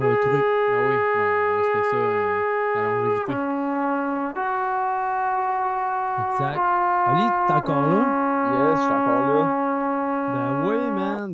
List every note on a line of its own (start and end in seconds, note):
0.00 3.27 G#4
3.27 4.35 C#4
4.35 6.53 F#4
6.54 7.63 F4
7.64 11.18 C#4